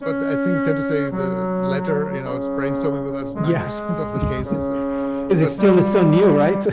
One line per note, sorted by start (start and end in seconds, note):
0.01 1.11 C#4
1.11 2.22 F#3
2.23 3.34 C#3
3.34 4.43 G#3
4.43 5.55 C#3
5.57 6.65 G3